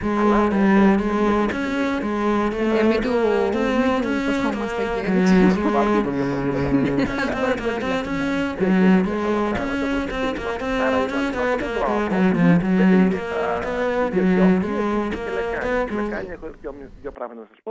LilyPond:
\new Staff \with { instrumentName = "cello" } { \time 4/4 \tempo 4 = 119 gis4 g4 gis4 cis'4 | gis4 a4 ais4 c'4 | cis'4 ais4 fis4 gis4 | cis2 cis'8 c'8 ais8 c'8 |
cis'4 fis4 gis4 cis'4 | c'8 ais8 c'4 cis'8 b8 ais8 gis8 | fis8 f8 fis4 ais4 b4 | fis4 gis4 ais4 b8 gis8 | }